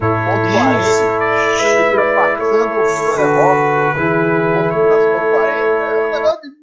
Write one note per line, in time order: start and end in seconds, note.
0.00 0.79 A2
0.00 3.16 E4
0.00 1.55 A4
0.00 1.19 C#5
0.81 1.59 A3
1.19 1.59 D5
1.58 2.38 G#3
1.58 2.37 B4
1.58 1.97 E5
1.97 2.36 D5
2.38 3.16 A3
2.38 3.95 A4
2.38 3.17 C#5
3.16 3.95 D3
3.16 3.95 F#4
3.16 4.70 B4
3.95 4.73 E3
3.95 6.31 E4
3.95 4.73 G#4
4.70 6.31 A3
4.70 6.31 A4
4.70 6.28 C#5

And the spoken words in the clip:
Ponto Isso. 40. A prefeitura passando é, roça no, no, no, ponto, nas ponto 40. É um negócio de,